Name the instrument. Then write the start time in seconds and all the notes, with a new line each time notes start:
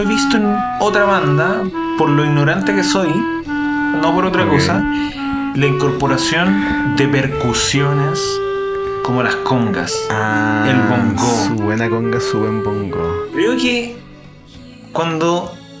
clarinet
0.02 C#4
0.41 B3
0.86 F#4
1.70 E4
2.57 D4
3.00 E4
3.44 D4
4.27 E4
4.68 D4
5.13 C#4
5.59 F#4
6.01 E4
6.41 D4
7.27 A4
7.74 G4
9.86 A4
10.27 D4
10.70 E4
10.94 D4
11.12 C4
11.34 D4
11.56 E4
11.79 F4
12.00 G4
12.86 G#4
13.28 E4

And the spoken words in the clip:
he visto en otra banda, por lo ignorante que soy, no por otra cosa, la incorporación de percusiones como las congas. Ah, El bongo. Su buena conga, su buen bongo. Creo que cuando